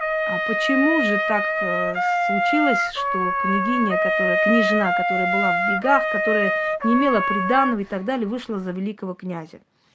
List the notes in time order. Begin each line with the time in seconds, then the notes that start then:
0.00 D#5
1.94 F5
2.95 C#5
3.89 D#5
4.84 F5
5.82 D#5
6.80 C#5